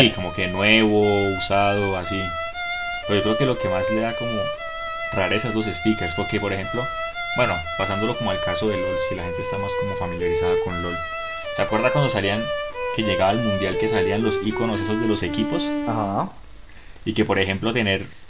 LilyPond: \new Staff \with { instrumentName = "violin" } { \time 4/4 \tempo 4 = 118 dis''2 f''4 g''4 | e''4 f''4 d''4 c''4 | d''4 e''2 f''4~ | f''4 e''4 f''4 e''4 |
d''4 c''4 b'2 | a'4 e''4. d''8 c''4 | d''4 b'8 c''8 d''4 a'4 | g'8 fis'8 e'4 d'2 | }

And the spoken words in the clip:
Sí, como que nuevo, usado, así. Pero yo creo que lo que más le da como rareza es los stickers, porque por ejemplo, bueno, pasándolo como al caso de LOL, si la gente está más como familiarizada con LOL. ¿Se acuerda cuando salían, que llegaba el mundial, que salían los iconos esos de los equipos? Ajá. Y que por ejemplo tener,